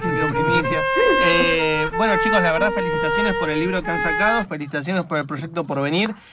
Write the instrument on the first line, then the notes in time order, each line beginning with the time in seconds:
oboe
0.00 A4
0.32 A#4
0.62 C5
1.57 A#4
1.91 A4
2.53 A#4
3.84 G#4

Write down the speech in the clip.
Yo quiero primicia. Eh, bueno, chicos, la verdad, felicitaciones por el libro que han sacado. Felicitaciones por el proyecto por venir.